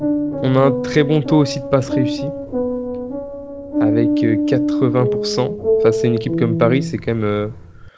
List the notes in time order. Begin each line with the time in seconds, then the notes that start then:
0.00 D4
0.32 C#4
0.61 B3
1.25 C#4
1.89 D4
2.16 C#4
2.52 B3
3.10 C#4
3.72 D4
4.96 G#3
5.62 A3
6.26 E3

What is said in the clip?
on a un très bon taux aussi de passes réussies. avec 80%. Face à une équipe comme Paris, c'est quand même,